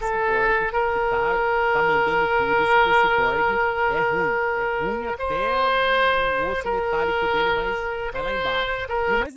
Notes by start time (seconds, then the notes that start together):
0.00 A4
0.72 A#4
5.19 C5
6.64 A#4
8.13 C5
8.88 A#4